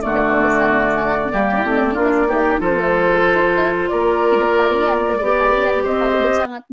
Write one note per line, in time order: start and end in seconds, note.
0.00 1.32 D3
0.00 1.29 A3
0.00 1.32 F#4
0.00 2.59 D5
1.32 1.64 G3
1.32 1.64 A#3
1.32 1.94 G4
1.64 1.95 A3
1.64 1.95 C4
1.94 2.60 A#3
1.94 2.27 D4
1.94 2.26 F4
2.27 2.59 D#4
2.27 2.60 G4
2.59 3.89 F3
2.59 5.17 F4
2.59 3.89 A4
2.59 3.88 C5
3.88 5.20 A#3
3.88 5.18 A#4
3.88 5.82 D5
5.18 5.84 B3
5.18 6.45 G4
5.18 5.82 D5
5.83 6.45 C4
5.83 6.45 C5
5.83 6.45 D#5